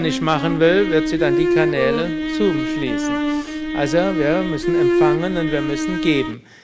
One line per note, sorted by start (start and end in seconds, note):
0.00 0.28 C4
0.31 0.60 C#4
0.61 1.17 D#4
1.17 1.75 F4
1.75 2.04 A#3
2.04 2.86 D#4
2.86 3.43 D4
3.46 4.62 D#4
4.62 5.17 F4
5.17 6.33 D#4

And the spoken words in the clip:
nicht machen will, wird sie dann die Kanäle zuschließen. Also wir müssen empfangen und wir müssen geben.